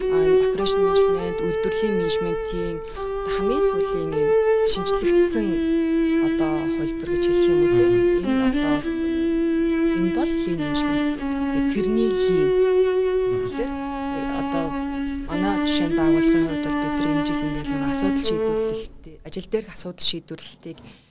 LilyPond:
\new Staff \with { instrumentName = "viola" } { \time 4/4 \tempo 4 = 102 fis'4 g'4 a'2~ | a'4 g'2 a'4 | g'8 f'8 e'2. | f'2 c'8 d'8 e'4~ |
e'2 d'4 cis'4 | fis'2. cis'4~ | cis'2 d'4 e'4 | d'2 cis'4 a4 | }